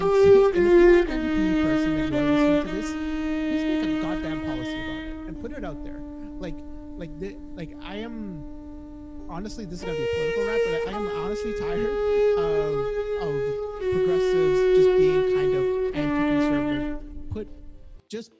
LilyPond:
\new Staff \with { instrumentName = "viola" } { \time 4/4 \tempo 4 = 113 g'4 f'4 dis'2 | d'4 dis'2.~ | dis'2 d'2~ | d'1~ |
d'2~ d'8 ais'4.~ | ais'8 gis'2.~ gis'8~ | gis'2 fis'2~ | fis'2 d'2 | }